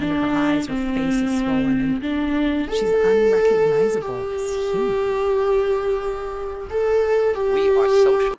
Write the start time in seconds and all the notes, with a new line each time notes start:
0.00 D4
0.67 C4
2.01 D4
2.68 A4
4.01 G4
6.69 A4
7.34 G4